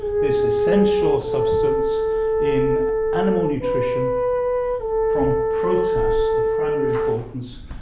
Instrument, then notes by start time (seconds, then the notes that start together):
horn
0.00 G#4
1.20 A4
3.60 B4
4.80 A4